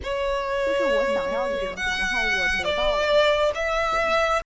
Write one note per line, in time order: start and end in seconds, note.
0.03 1.76 C#5
1.76 2.64 F#5
2.64 3.52 D5
3.55 4.42 E5